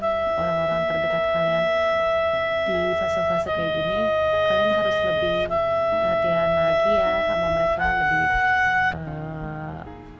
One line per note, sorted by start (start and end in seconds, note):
0.00 3.45 E5
3.45 5.47 D#5
5.49 7.78 E5
7.78 8.93 F#5